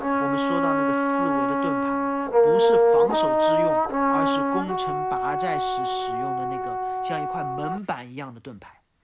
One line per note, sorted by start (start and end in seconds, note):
0.00 2.31 C#4
2.31 3.09 A#3
3.11 3.89 D#4
3.90 4.67 C#4
4.67 7.78 F#4